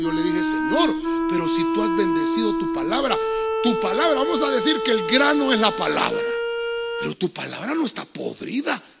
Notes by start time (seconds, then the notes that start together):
0.00 D#4
1.00 E4
3.05 A4
6.08 A#4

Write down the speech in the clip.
Yo le dije, Señor, pero si tú has bendecido tu palabra, tu palabra, vamos a decir que el grano es la palabra. Pero tu palabra no está podrida.